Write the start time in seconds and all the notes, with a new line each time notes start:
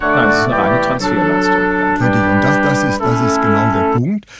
0.00 D3 A3 F#4 D5
0.50 E3 G4
0.98 F#3 D4 A4
1.99 G3 G4 B4
2.99 A3 C#4 E4 A4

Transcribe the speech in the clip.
Nein, es ist eine reine Transferleistung. Richtig. Und das, das, ist, das ist genau der Punkt.